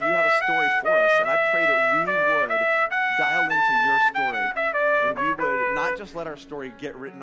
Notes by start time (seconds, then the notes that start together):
0.00 E5
0.41 F#5
0.84 D#5
1.24 E5
2.06 D5
2.48 E5
2.90 F#5
3.49 A5
4.14 G5
4.33 F#5
4.55 E5
4.73 D5
5.16 C#5
5.38 B4